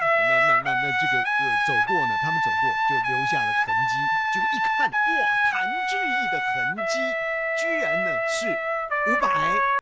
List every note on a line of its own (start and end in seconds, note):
0.00 0.61 E5
0.65 1.25 F#5
1.25 1.86 G#5
1.86 3.04 A5
3.04 3.65 G#5
3.67 4.90 A5
4.91 5.52 G#5
5.52 6.74 F#5
6.77 8.90 E5
8.90 9.20 D5
9.20 9.79 C#5